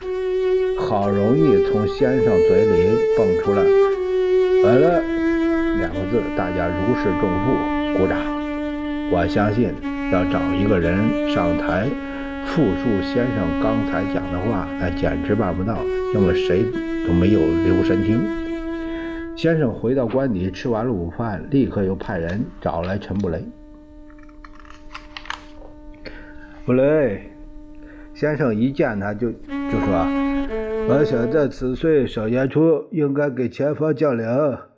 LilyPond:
\new Staff \with { instrumentName = "viola" } { \time 4/4 \tempo 4 = 61 fis'4 g'4 a'4. g'8 | fis'4 e'4 d'2~ | d'2 cis'4 d'4 | cis'1 |
fis'4 e'2. | d'1~ | d'1~ | d'2 cis'4 a4 | }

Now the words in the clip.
好容易从先生嘴里蹦出了“呃了”两个字，大家如释重负，鼓掌。我相信要找一个人上台。复述先生刚才讲的话，那简直办不到，因为谁都没有留神听。先生回到官邸，吃完了午饭，立刻又派人找来陈布雷。布雷先生一见他就就说：“我想在此岁首年处，应该给前方将领